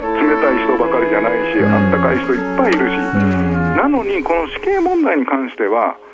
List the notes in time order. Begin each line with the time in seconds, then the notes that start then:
0.00 A3 E4 A4 C#5
0.79 E3 G#4 B4
1.54 F3 C#4 C#5
2.35 F#3 A4
2.75 F#4
3.13 C#3 G#4
3.52 F4